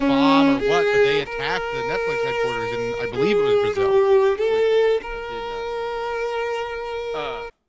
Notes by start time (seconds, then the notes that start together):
0.00 C#4
0.59 G#4
1.25 A#4
3.14 G#4
3.76 G4
4.38 A4
5.01 A#4